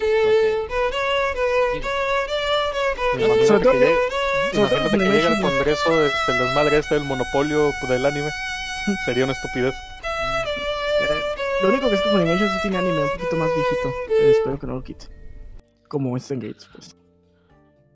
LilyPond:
\new Staff \with { instrumentName = "violin" } { \time 4/4 \tempo 4 = 132 a'4. b'8 cis''4 b'4 | cis''4 d''4 cis''8 b'8 a'4 | b'4 cis''4 dis''4 e''4 | cis''8 d''8 e''2 fis''4~ |
fis''1~ | fis''2 e''4 d''4~ | d''4 cis''4 d''4 e''4 | cis''4 b'2 a'4 | }